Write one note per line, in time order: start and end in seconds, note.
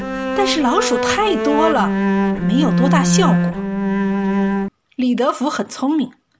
0.00 0.59 C4
0.59 1.18 B3
1.18 1.75 A3
1.75 2.34 G3
2.39 3.52 F3
3.52 4.68 G3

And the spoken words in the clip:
但是老鼠太多了，没有多大效果。李德福很聪明，